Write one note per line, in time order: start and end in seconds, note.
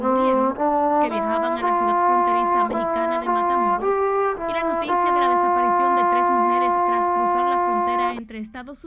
0.00 0.55 C4
0.55 1.10 D4
1.10 1.61 E4
1.61 2.70 F4
2.72 3.25 E4
3.25 3.79 F4
3.81 4.35 G4
4.36 4.87 E4
4.87 8.15 F4